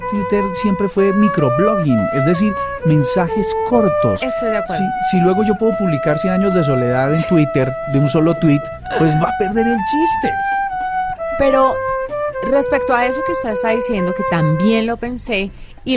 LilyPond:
\new Staff \with { instrumentName = "flute" } { \time 4/4 \tempo 4 = 129 b'2 cis''4 d''4 | e''4 cis''4 b'4 a'4 | d''4 e''4 fis''2 | e''1~ |
e''2. fis''4~ | fis''8 g''8 a''4 g''4 fis''4 | e''8 d''8 c''4 d''8 c''8 b'4 | c''4 b'4 c''2 | }